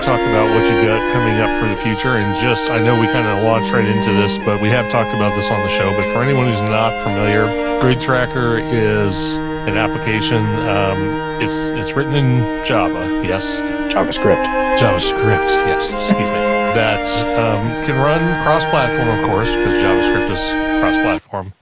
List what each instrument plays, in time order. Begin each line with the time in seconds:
0.00 cello C#4, viola F4, violin A#4 F5
0.47 violin G5
0.87 cello D4, violin B4 G#5
1.33 violin A#4
1.76 viola D#4, cello D#4, violin G5
3.51 cello G3, violin A#5
4.41 cello G#3, violin C5 G#5
6.20 violin F5
7.05 cello A#3, viola D4, violin A#4
7.93 cello D#3, viola D#4, violin G5
12.35 cello D#4
13.26 cello D4
14.13 cello C4, violin C5 G#5
15.00 cello A#3, violin G4 G5
15.88 cello G#3, violin C5 F5
16.73 cello A#3, viola D4, violin A#4
17.64 cello D#3, viola D#4, violin G5
19.41 cello D4, viola F4, violin G#5
20.29 viola D#4, cello D#4, violin G5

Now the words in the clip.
to talk about what you've got coming up for the future. And just, I know we kind of launched right into this, but we have talked about this on the show. But for anyone who's not familiar, Grid Tracker is an application. Um, it's it's written in Java, yes. JavaScript. JavaScript, yes. Excuse me. That um, can run cross-platform, of course, because JavaScript is cross-platform,